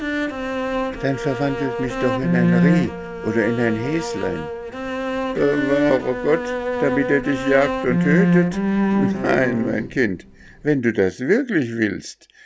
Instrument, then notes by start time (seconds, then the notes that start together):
cello
0.00 D4
0.30 C4
0.94 A#3
1.89 C4
2.22 F3
2.85 A#3
4.73 C4
5.38 D4
6.00 B3
7.24 C4
7.88 F3
8.52 G3
9.13 C3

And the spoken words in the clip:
Dann verwandelt mich doch in ein Reh oder in ein Häslein. Bewahre Gott, damit er dich jagt und tötet? Nein, mein Kind, wenn du das wirklich willst,